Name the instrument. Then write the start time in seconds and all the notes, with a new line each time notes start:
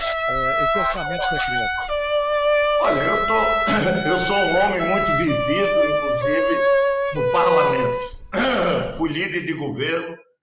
violin
0.00 E5
0.96 F#5
1.89 D5
2.84 E5
3.81 F#5
4.78 E5
5.27 D5
6.20 C#5
7.15 B4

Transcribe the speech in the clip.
é, esse orçamento secreto? Olha, eu, tô, eu sou um homem muito vivido, inclusive, no parlamento. Fui líder de governo